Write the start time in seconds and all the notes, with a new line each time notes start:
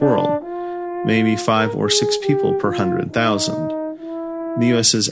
0.00 D4
0.41 F4
1.55 A#4
1.79 G#4
2.21 G4
2.62 F4
3.10 D#4
3.97 E4